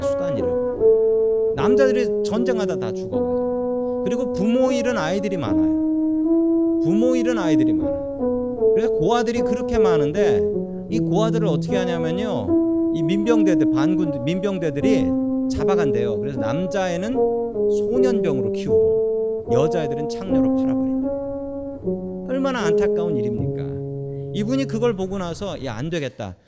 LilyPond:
\new Staff \with { instrumentName = "tuba" } { \time 4/4 \tempo 4 = 77 cis'8 b8 a4 gis4 fis4 | b2 cis'4 dis'4 | e'4. dis'8 cis'8 b8 a4 | b8 a8 gis8 fis8 e4 b4 |
e'4 dis'4 cis'4 c'4 | gis4 cis'4 ais8 gis8 g4 | a4 ais4 c'4 cis'4 | fis4 gis4 cis2 | }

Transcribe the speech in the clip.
수단이라고. 남자들이 전쟁하다 다 죽어가지고. 그리고 부모 잃은 아이들이 많아요. 부모 잃은 아이들이 많아요. 그래서 고아들이 그렇게 많은데 이 고아들을 어떻게 하냐면요. 이 민병대들 반군 민병대들이 잡아간대요. 그래서 남자애는 소년병으로 키우고 여자애들은 창녀로 팔아버린대. 얼마나 안타까운 일입니까? 이분이 그걸 보고 나서 야안 되겠다.